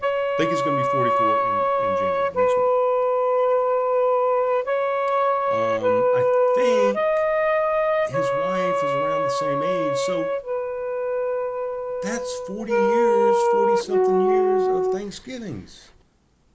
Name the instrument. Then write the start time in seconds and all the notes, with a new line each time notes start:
saxophone
0.00 C#5
2.34 B4
4.64 C#5
5.80 B4
6.93 D#5
8.10 C#5
10.41 B4
12.67 A#4
13.86 F#4